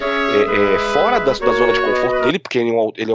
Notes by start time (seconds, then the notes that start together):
0.00 C#4 G#4 C#5 E5
0.46 G#3 B4
1.39 A#3 F#4 C#5
1.83 B3 D#5
2.12 B4
2.20 A#4